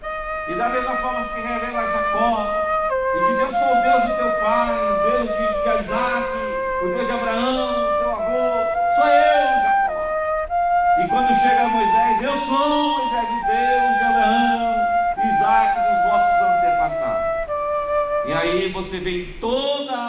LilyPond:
\new Staff \with { instrumentName = "flute" } { \time 4/4 \tempo 4 = 103 dis''2. d''4 | dis''4 c''4 f''4 dis''4 | d''4 dis''8 d''8 c''2~ | c''4 d''4 e''4 f''4 |
g''4 dis''4 f''4 g''4 | a''4 ais''2 g''4~ | g''4 f''4 g''4 f''4~ | f''4 e''4 d''2 | }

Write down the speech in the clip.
e da mesma forma se revela a Jacó, e diz: Eu sou o Deus do teu pai, o Deus de, Isaac, o Deus de Abraão, o teu avô, sou eu, Jacó. E quando chega Moisés, eu sou Moisés, o Deus de Abraão, Isaac, dos vossos antepassados. E aí você vê toda